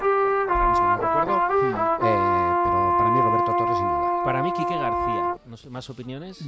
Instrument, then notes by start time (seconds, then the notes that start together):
trombone
0.00 G4
0.48 F4
1.01 E4
1.27 F4
1.49 G4
1.75 E4
2.00 F4